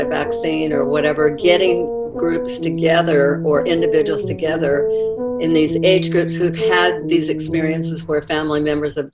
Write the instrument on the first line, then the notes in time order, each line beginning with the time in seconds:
tuba
0.00 B3
0.24 A#3
0.70 B3
1.18 A#3
1.39 G#3
1.64 A#3
2.14 B3
2.58 E3
3.53 B3
3.76 A3
3.99 G#3
4.20 F#3
4.44 E3
4.70 A3
5.16 B3
5.65 E3
6.57 A3
7.00 D#3
7.48 E3